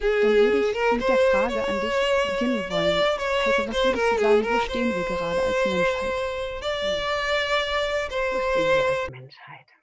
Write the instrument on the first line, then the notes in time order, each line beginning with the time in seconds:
violin
0.00 G#4
0.73 A#4
1.00 C5
1.48 C#5
2.70 D5
3.18 C#5
3.72 C5
3.94 A#4
4.18 G#4
4.42 A#4
4.68 C5
6.61 D5
8.10 C5